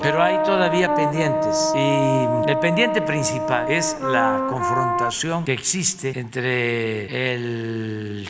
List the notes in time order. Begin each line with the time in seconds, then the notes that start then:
0.00 D#4
0.84 D4
1.13 D#4
3.99 C4
4.56 F4